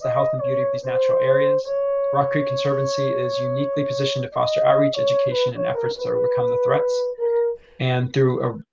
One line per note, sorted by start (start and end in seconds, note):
0.00 0.39 D#5
0.39 0.80 C#5
0.83 1.64 C5
1.64 4.31 C#5
4.32 4.94 D#5
4.94 5.31 C#5
5.31 5.51 B4
5.55 5.74 C#5
5.74 5.95 A#4
5.97 7.18 B4
7.18 7.59 A#4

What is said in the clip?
the health and beauty of these natural areas. Rock Creek Conservancy is uniquely positioned to foster outreach, education, and efforts to overcome the threats. And through a